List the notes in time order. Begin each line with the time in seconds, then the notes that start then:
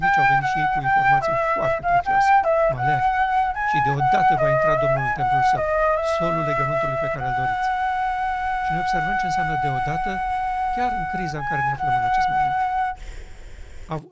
0.01 G5
0.41 F#5
0.82 G5
1.21 E5
1.82 F5
2.05 G5
2.44 E5
2.76 F#5
3.54 G#5
3.97 F#5
4.37 D#5
4.77 E5
4.96 G#5
5.17 F#5
5.56 D#5
5.96 E5
7.18 F#5
11.35 G#5
11.76 F#5